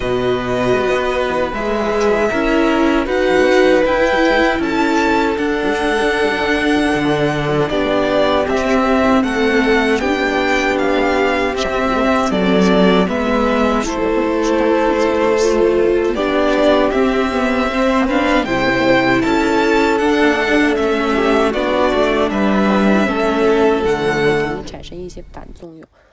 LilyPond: <<
  \new Staff \with { instrumentName = "violin" } { \time 4/4 \tempo 4 = 78 dis''2 e''2 | fis''4 g''4 a''4 fis''4~ | fis''2 d''4 e''4 | fis''4 g''4 f''4 e''4 |
d''4 e''4 c''2~ | c''4 d''4 e''4. f''8 | g''4 a''4 fis''4 e''4 | d''4 e''2 fis''4 | }
  \new Staff \with { instrumentName = "violin" } { \time 4/4 b'2. ais'4 | b'2 a'2~ | a'2 g'2 | a'4 g'2. |
a'4 b'4 a'2~ | a'4 g'2 c''8 b'8 | c''4 a'2~ a'8 g'8 | fis'4 b'4 a'2 | }
  \new Staff \with { instrumentName = "viola" } { \time 4/4 fis'2 gis'4 e'4 | fis'4 e'2 d'4~ | d'2. c'4~ | c'4 d'2 c'4~ |
c'4 b4 e'2 | f'4 d'4 c'8 b8 c'8 d'8 | e'2 d'4 cis'4 | d'2 cis'4 a4 | }
  \new Staff \with { instrumentName = "cello" } { \time 4/4 b,4 b4 gis4 cis'4 | dis'4 e'4 cis'4 d'4~ | d'4 d4 b4 c'4 | a4 b2 c'4 |
fis4 gis4 a2~ | a4 b4 c'2 | c4 cis'4 d'4 a4 | b8 a8 g4 a4 d4 | }
>>